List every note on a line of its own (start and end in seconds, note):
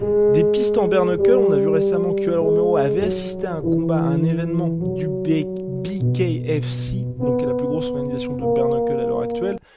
0.00 1.17 G#3
1.17 2.37 G3
2.39 2.99 G#3
3.01 3.61 F#3
3.62 4.79 E3
4.79 5.99 F#3
6.00 7.19 B2
7.19 8.39 B3
8.40 9.58 A#3